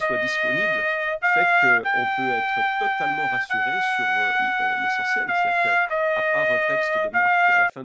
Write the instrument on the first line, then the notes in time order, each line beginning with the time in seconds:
trumpet
0.00 D#5
1.21 F5
1.83 G5
3.48 F#5
5.27 F5
5.90 D#5
7.13 F5